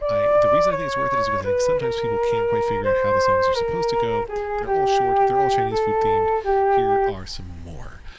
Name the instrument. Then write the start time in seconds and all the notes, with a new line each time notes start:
flute
0.00 D5
0.71 C#5
1.44 B4
1.80 A#4
2.84 C5
3.54 A#4
4.28 G#4
4.66 G4
5.71 A4
6.44 G4